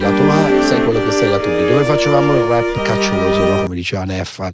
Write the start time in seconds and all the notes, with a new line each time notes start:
0.00 G3 A#3 D4 G4
0.47 A3 C4
0.91 A#3 D4 G4 D5
1.38 D#4 G#4
1.84 F4 A#4
2.75 G3 G4 D#5